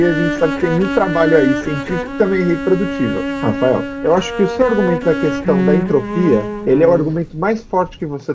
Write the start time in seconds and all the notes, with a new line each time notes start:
0.00 D4
0.39 C#4
0.61 B3
0.81 C#4
1.01 D4
1.65 C#4
1.89 B3
2.06 C#4
4.18 A#3
4.62 B3
5.01 C#4
5.44 F#3
5.86 G#3
6.67 C#3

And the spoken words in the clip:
a gente sabe que tem muito trabalho aí científico também é irreprodutível. Rafael, eu acho que o seu argumento da questão da entropia, ele é o argumento mais forte que você